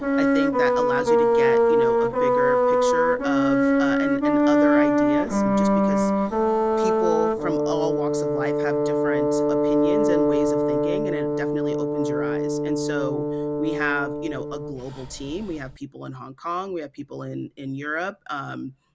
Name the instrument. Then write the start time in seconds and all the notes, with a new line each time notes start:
bassoon
0.00 C#4
0.52 B3
1.04 A#3
2.12 B3
3.18 C#4
4.20 D4
5.30 G3
6.30 A3
7.37 D3